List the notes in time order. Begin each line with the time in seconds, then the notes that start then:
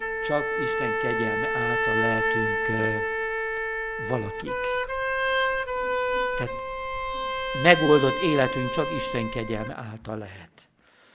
0.00 A4
4.46 B4
4.88 C5
5.66 B4
6.46 C5